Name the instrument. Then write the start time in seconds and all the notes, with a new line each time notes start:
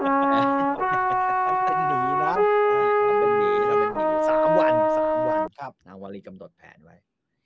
trombone
0.00 C#4
0.79 F#4
2.35 G#4
3.95 D#4